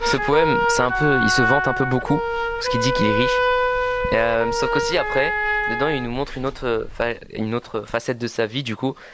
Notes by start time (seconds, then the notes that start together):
0.00 A#4
0.16 G#4
0.31 A#4
0.88 F#4
2.06 A#4
2.64 B4
4.38 A#4
4.95 G#4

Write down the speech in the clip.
Ce poème, c'est un peu, il se vante un peu beaucoup parce qu'il dit qu'il est riche. Et, euh, sauf qu'aussi après, dedans, il nous montre une autre, fa- une autre facette de sa vie du coup,